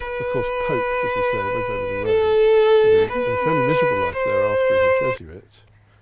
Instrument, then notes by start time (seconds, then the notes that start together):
violin
0.00 B4
2.04 A4
3.08 B4
4.13 C5